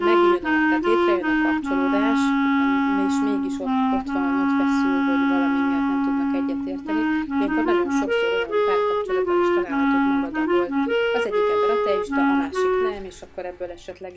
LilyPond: \new Staff \with { instrumentName = "clarinet" } { \time 4/4 \tempo 4 = 149 f'4 dis'4 f'4 dis'4 | cis'1~ | cis'4 c'4 cis'2~ | cis'1~ |
cis'4 dis'4 cis'8 dis'8 f'8 cis'8 | ais'4 gis'4. fis'8 f'4 | cis'4. dis'8 f'8 cis'8 ais'4 | gis'2 cis'4 fis'4 | }